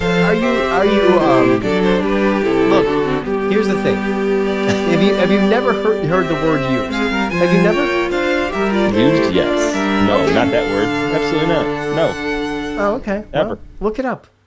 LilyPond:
<<
  \new Staff \with { instrumentName = "violin" } { \time 4/4 \tempo 4 = 148 f''4 e''4 d''4 c''4 | d''8 c''8 b'4 a'2 | g'2. d''4~ | d''2. e''4~ |
e''4 f''4 gis''4 g''4 | f''4 e''8 d''8 c''4 d''4 | e''4. f''2~ f''8~ | f''4 fis''2. | }
  \new Staff \with { instrumentName = "violin" } { \time 4/4 c''2 b'4 g'4 | a'4 g'2 fis'4 | g'1~ | g'1~ |
g'4 gis'8 ais'8 c''4 cis''4 | c''4 ais'4 a'8 g'8 f'4 | ais'4 a'2.~ | a'1 | }
  \new Staff \with { instrumentName = "viola" } { \time 4/4 a'4 g'4. f'8 e'4 | d'2 e'4 d'8 c'8 | b1~ | b2. c'4~ |
c'2 f'2~ | f'4 g'8 f'8 e'4 d'4~ | d'4 cis'4 d'2~ | d'1 | }
  \new Staff \with { instrumentName = "cello" } { \time 4/4 f4 c'4 g4 c4 | fis4 g4 c4 d4 | g1~ | g2. c'4~ |
c'4 gis8 g8 f4 ais4 | d'4 g4 a4 ais8 a8 | g4 a4 d2~ | d1 | }
>>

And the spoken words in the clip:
are you are you um look, here's the thing. have you have you never heard heard the word used? Have you never? Used, yes. No, Okay. not that word. Absolutely not. No. Oh, okay. Well, Ever. look it up.